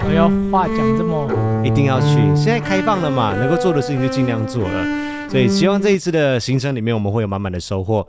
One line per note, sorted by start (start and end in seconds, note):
0.00 0.64 G3
0.64 1.30 A3
1.32 1.96 A2
1.96 2.62 D3
2.62 2.95 D4
2.97 3.30 C4
3.32 3.95 B3
3.95 4.61 C4
4.64 5.29 D4
5.29 5.95 G3